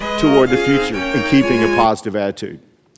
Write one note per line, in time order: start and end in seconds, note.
0.00 0.44 G#3
0.00 0.22 G#4
0.00 0.21 B4
0.00 0.46 D#5
0.21 0.47 F#4
0.21 0.44 A#4
0.45 0.68 C#4
0.45 0.71 F4
0.45 0.93 G#4
0.45 0.92 F5
0.71 0.91 C4
0.71 0.92 D#4
0.91 1.38 A#3
0.91 1.16 C#4
0.91 1.86 C#5
0.91 1.40 G5
1.16 1.40 D#4
1.41 1.86 G#3
1.41 1.86 F4
1.41 1.86 G#5